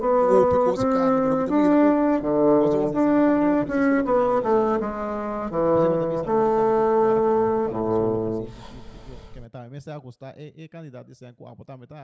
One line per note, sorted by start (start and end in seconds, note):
0.00 0.73 B3
0.75 1.48 C4
1.48 2.21 D4
2.21 2.93 D3
2.93 3.66 D4
3.67 4.04 C#4
4.04 4.41 B3
4.42 4.79 A3
4.80 5.50 G#3
5.50 6.23 E3
6.26 7.70 A3
7.70 8.43 A2